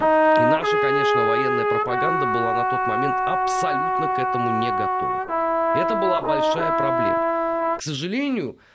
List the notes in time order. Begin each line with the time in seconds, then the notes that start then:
0.00 D#4
0.62 G#4
1.87 F#4
5.28 E4
6.26 D#4
6.58 E4